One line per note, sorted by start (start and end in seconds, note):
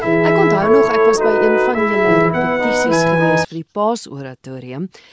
0.00 0.61 E3
0.00 1.14 E4
0.00 0.60 G#4
0.00 0.58 E5
0.60 1.74 A3
0.60 1.18 A4
0.60 1.18 C#5
1.16 1.73 D#4
1.16 1.75 F#4
1.16 1.73 B4
1.73 2.03 G#3
1.73 2.59 E4
1.73 2.32 G#4
1.73 2.31 E5
2.06 2.33 E3
2.32 2.85 B3
2.32 3.45 B4
2.32 2.90 F#5
2.59 2.87 D#4
2.85 3.42 E3
2.85 3.15 E4
2.85 3.45 G#5
3.19 3.45 D#4